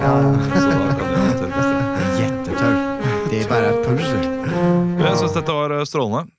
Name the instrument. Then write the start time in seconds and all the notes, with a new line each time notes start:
double bass
0.00 C#3
0.49 C#4
1.00 C4
1.50 C#4
2.00 C4
2.52 C#4
2.99 G#3
3.48 A#3
4.00 C4
4.51 F3
5.00 D#3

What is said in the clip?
Ja, ja. Eh, Så da kan de ha tørrfisk. är jättetörr. Det er bare pulver. Du, jeg syns dette var eh, strålende.